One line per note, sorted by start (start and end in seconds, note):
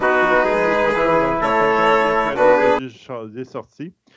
0.00 0.46 B3
0.00 0.91 D#4
0.00 0.44 F#4
0.00 1.41 B4
0.44 0.95 G#3
0.44 1.38 G#4
0.95 1.40 E3
0.95 2.35 E4
1.40 2.33 A3
1.40 2.34 A4
1.40 2.35 C#5
2.35 2.79 B3
2.35 2.79 D4
2.35 2.57 F#4
2.35 2.79 B4
2.57 2.79 G#4